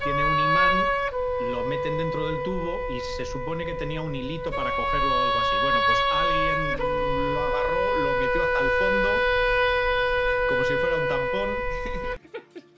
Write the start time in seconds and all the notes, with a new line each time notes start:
0.00 C#5
1.12 B4
4.51 C#5
6.78 B4